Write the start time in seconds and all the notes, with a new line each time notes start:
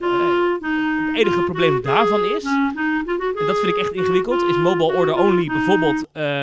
0.00 F4
0.60 D#4
1.21 F4
1.52 F#4
1.82 G#4
2.42 C#4
2.74 D#4
3.05 F4
3.18 F#4
3.34 G#4
3.94 F#4
4.28 F4
4.85 F#4
5.13 F4
5.45 D#4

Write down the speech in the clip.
eh, het enige probleem daarvan is... En dat vind ik echt ingewikkeld. Is mobile order only bijvoorbeeld eh,